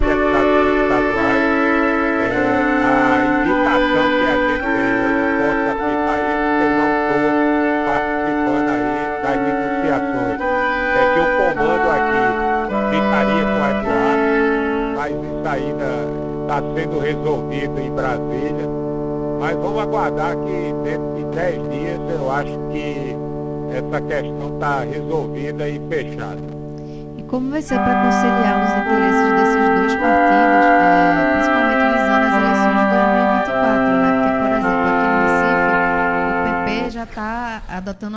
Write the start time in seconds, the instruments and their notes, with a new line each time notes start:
0.00 bassoon D4, clarinet F#4, oboe A4, flute D5
1.14 bassoon C#4, clarinet E4, flute E5
2.30 bassoon C4, clarinet D4, flute F#5
3.44 bassoon B3, oboe B4, flute G5
4.59 bassoon C#4, clarinet E4, oboe A4
5.74 clarinet D4, flute F#5
5.80 bassoon D4
9.20 bassoon C#4
10.38 bassoon B3, oboe B4, flute G5
11.54 bassoon A3, oboe F#4, flute F#5
12.68 bassoon G3, oboe B4, flute E5
13.83 bassoon A3, clarinet C#4, oboe A4
14.42 flute D5
14.99 bassoon D3, clarinet A3, oboe F#4
27.67 bassoon G3, clarinet B3, oboe G4
28.84 bassoon A3, clarinet C4
29.97 bassoon B3, clarinet D4, flute F5
31.15 bassoon C4, flute E5
31.74 clarinet C4
32.30 bassoon G3, flute D5
32.88 clarinet B3
33.44 bassoon C3, clarinet C4, flute E5
34.60 bassoon F3, oboe F4, flute A4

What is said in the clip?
deputados estaduais. É, a indicação que a gente tem, eu não posso afirmar isso, porque não estou participando aí das negociações. É que o comando aqui ficaria com Eduardo, mas isso ainda está sendo resolvido em Brasília. Mas vamos aguardar que dentro de 10 dias eu acho que essa questão está resolvida e fechada. E como vai ser para conciliar os interesses desses dois partidos, é, principalmente visando as eleições de 2024, né? Porque, por exemplo, aqui no Recife, o PP já está adotando